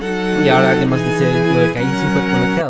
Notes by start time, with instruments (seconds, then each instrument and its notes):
0.00 cello F#3, viola D#4, violin A4 F#5
0.88 cello E3, violin G#4 G#5
1.32 viola E4
1.75 cello F#3, viola C#4, violin A#4 F#5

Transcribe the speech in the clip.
Y Ok. ahora alguien más dice, lo de Caín sí fue con la quijada.